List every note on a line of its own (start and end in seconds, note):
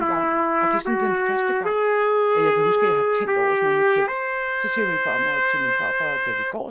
0.00 0.82 E4
0.85 1.65 F#4
1.65 3.27 G#4
3.27 4.07 G4
4.07 6.54 C5